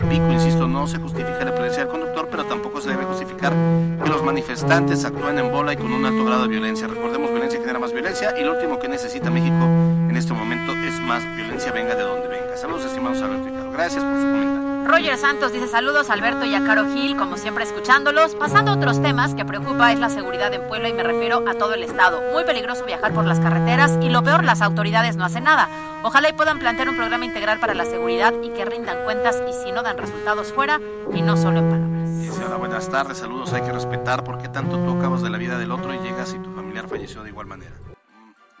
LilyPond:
\new Staff \with { instrumentName = "double bass" } { \time 4/4 \tempo 4 = 52 e4 b4 gis8 fis8 e8 dis8 | cis8 b8 a4 ais4 b4 | e4 e'4 b4 c'4 | cis'4 gis4 cis'4 gis4 |
cis4 cis'8 b8 ais4 b4 | e2 dis'4 e'4 | ais4 b4 gis4 e4 | fis4 b,4 f4 fis4 | }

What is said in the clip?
pico, insisto, no se justifica la imprudencia del conductor, pero tampoco se debe justificar que los manifestantes actúen en bola y con un alto grado de violencia. Recordemos, violencia genera más violencia y lo último que necesita México en este momento es más violencia, venga de donde venga. Saludos, estimados Alberto y Caro. Gracias por su comentario. Roger Santos dice saludos Alberto y a Caro Gil, como siempre escuchándolos. Pasando a otros temas que preocupa es la seguridad en Puebla y me refiero a todo el estado. Muy peligroso viajar por las carreteras y lo peor, las autoridades no hacen nada. Ojalá y puedan plantear hacer un programa integral para la seguridad y que rindan cuentas y si no dan resultados fuera y no solo en palabras. Dice, hola, buenas tardes, saludos, hay que respetar. ¿Por qué tanto tú acabas de la vida del otro y llegas y tu familiar falleció de igual manera? Mm,